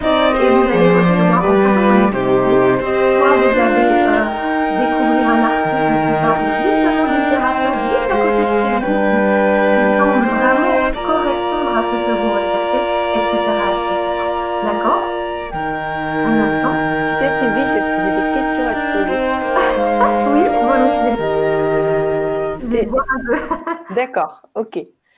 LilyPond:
<<
  \new Staff \with { instrumentName = "flute" } { \time 4/4 \tempo 4 = 85 dis''4 d''2 c''4 | dis''4 f''4 g''2~ | g''2.~ g''8 f''8~ | f''8 g''2. ais''8~ |
ais''1~ | ais''2 g''2~ | g''1 | f''2 dis''2 | }
  \new Staff \with { instrumentName = "violin" } { \time 4/4 d''8 c''4. b'4 g'4 | c''4. ais'2~ ais'8~ | ais'2~ ais'8 c''4.~ | c''8 b'2 c''4 d''8~ |
d''1~ | d''2 ais'2~ | ais'2. c''4~ | c''4 ais'2. | }
  \new Staff \with { instrumentName = "horn" } { \time 4/4 dis'8 g'8 gis'8 d'8 g'8 f'8 dis'4 | g'4 f'4 dis'2~ | dis'2.~ dis'8 gis'8~ | gis'8 d'2 dis'4 f'8~ |
f'1~ | f'2 dis'2~ | dis'1~ | dis'4 d'4 g'2 | }
  \new Staff \with { instrumentName = "cello" } { \time 4/4 c'4 f4 g4 c4 | c'4 d'4 dis'2 | dis4 dis'4 d'8 c'8 ais8 gis8~ | gis8 g2 c'4 ais8~ |
ais1~ | ais2 dis2~ | dis4 dis'4. d'8 c'8 ais8 | gis4 ais4 dis2 | }
>>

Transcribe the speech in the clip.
et vous allez recevoir en synchronicité. Soit vous allez euh, découvrir un article qui parle justement d'une thérapeute juste à côté de chez vous qui, qui semble vraiment correspondre à ce que vous recherchez, etc., etc. D'accord? Un instant. Tu sais, Sylvie, j'ai des questions à te poser. oui, volontiers. D'accord, ok.